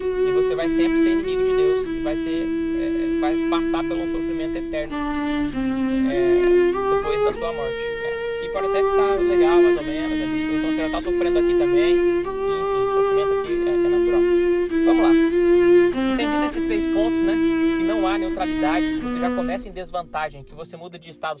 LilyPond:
\new Staff \with { instrumentName = "viola" } { \time 4/4 \tempo 4 = 98 fis'4 e'4 fis'4 e'4~ | e'1 | d'4 c'4 f'4 g'8 gis'8 | ais'2 g'4 f'4 |
dis'2 f'2 | g'2 f'2 | e'4 f'4 c'8 d'8 e'4~ | e'2 dis'4 b4 | }